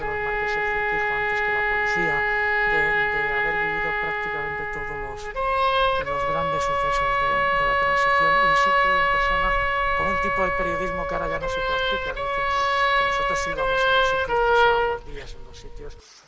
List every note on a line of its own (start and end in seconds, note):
0.00 5.35 G#4
5.35 6.05 C5
6.05 11.40 C#5
11.41 12.12 C5
12.15 13.56 C#5
13.56 14.27 C5
14.28 14.99 A#4